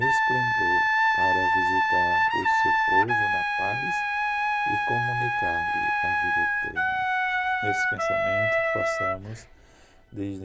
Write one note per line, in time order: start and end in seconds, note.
0.00 2.30 A5
2.30 2.43 A#5
2.43 3.04 A5
3.08 6.75 G#5
6.75 7.97 F#5
7.97 9.20 E5